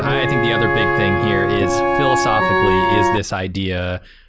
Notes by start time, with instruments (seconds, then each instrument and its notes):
0.00 tuba C#3, horn F4, oboe G#4, flute C#5
1.59 tuba C#4, oboe C#5, flute G#5
2.38 tuba F#3, horn F#4, flute A#5
2.78 horn F4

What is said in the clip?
I think the other big thing here is philosophically is this idea